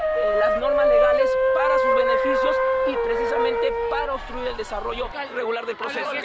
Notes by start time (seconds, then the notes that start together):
0.00 D#5
0.60 D5
1.19 C5
2.93 A#4